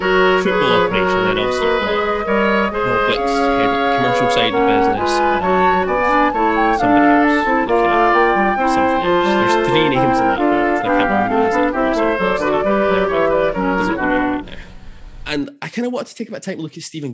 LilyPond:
<<
  \new Staff \with { instrumentName = "flute" } { \time 4/4 \tempo 4 = 133 cis''2. dis''4~ | dis''2. f''4~ | f''2 fis''4 gis''4 | a''4 gis''4 a''8 g''8 f''4 |
a''4 f''4 g''2 | a''2 g''4 f''4~ | f''2 e''4 d''4~ | d''4 e''8 d''8 cis''4 b'4 | }
  \new Staff \with { instrumentName = "oboe" } { \time 4/4 ais'4 b'4 ais'4 b'4~ | b'4 cis''4 c''4 cis''4~ | cis''2. b'4 | cis''4 d''4 cis''4 a'4~ |
a'4 d''2 c''4~ | c''2~ c''8 ais'8 a'4 | g'4 a'4 g'8 c''4 b'16 a'16 | b'4 cis''8 b'8 ais'4 fis'4 | }
  \new Staff \with { instrumentName = "clarinet" } { \time 4/4 fis'4 gis'4 fis'2 | gis'4 ais'4 gis'2~ | gis'2 cis'4 f'4 | fis'4~ fis'16 b16 d'8 e'4 d'4~ |
d'8 e'8 f'2 e'4 | f'2 e'4 f'4 | d'8 b8 c'8 d'8 e'4 a'8 fis'8 | g'2 cis'8 d'16 e'16 d'4 | }
  \new Staff \with { instrumentName = "bassoon" } { \time 4/4 fis4. f8 fis4 b8 ais8 | gis4 g4 gis4 cis'4~ | cis'4 b4 ais4 gis4 | fis4 b4 a4 d'4~ |
d'8 c'8 ais8 a8 ais8 g8 c'4 | f8 g8 a8 ais8 c'4 d'4 | b8 g8 a8 b8 c'8 a8 fis8 d8 | g8 fis8 e4 fis4 b,4 | }
>>